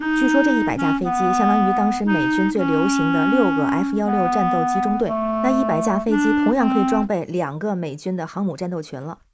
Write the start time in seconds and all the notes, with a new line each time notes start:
0.00 D#4
0.74 C#4
1.02 B3
2.04 D#4
2.55 C#4
4.03 B3
5.05 A3
6.07 D4
6.54 C4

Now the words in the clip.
据说这一百架飞机相当于当时美军最流行的六个 F 幺六战斗机中队。那一百架飞机同样可以装备两个美军的航母战斗群了。